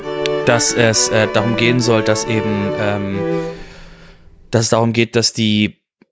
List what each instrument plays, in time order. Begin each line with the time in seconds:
0.00 cello D3, viola F#4, violin A4 D5
0.45 viola D4, cello D4, violin F#5
0.68 cello C#4, viola E4
0.90 cello B3, viola F#4, violin B4 D5
1.12 cello A3
1.34 cello G3, viola E4
1.60 cello E3
1.77 cello A3, violin A4 C#5
2.21 cello D3, viola F#4, violin D5
3.10 cello E3, viola E4, violin G4 B4